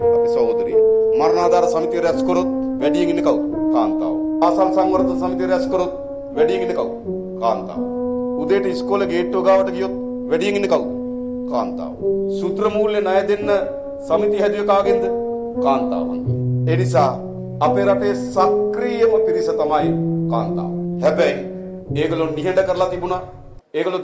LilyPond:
\new Staff \with { instrumentName = "tuba" } { \time 4/4 \tempo 4 = 85 ais4 a4 ais4 c'4 | d'4 dis'2 c'4 | cis'4 ais4 fis4 b4~ | b1~ |
b4 g4 gis4 cis'4 | gis4 ais4 b4 b,4 | fis4 b4 gis4 a4 | e4 f4 fis4 cis4 | }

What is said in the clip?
අපේ සහෝදරිය. මරණාධාර සමිතිය රැස් කරොත් වැඩියෙන් ඉන්නේ කවුද? කාන්තාව. පාසල් සංවර්ධන සමිතිය රැස් කරොත් වැඩියෙන් ඉන්නේ කවුද? කාන්තාව. උදේට ඉස්කෝලේ ගේට්ටුව ගාවට ගියොත් වැඩියෙන් ඉන්නේ කවුද? කාන්තාව. සූත්‍ර මූල්‍ය ණය දෙන්න සමිති හැදුවේ කාගෙන්ද? කාන්තාවන්ගේ. ඒ නිසා අපේ රටේ සක්‍රීයම පිරිස තමයි කාන්තාව. හැබැයි ඒගොල්ලෝ නිහඬ කරලා තිබුණා. ඒගොල්ලෝ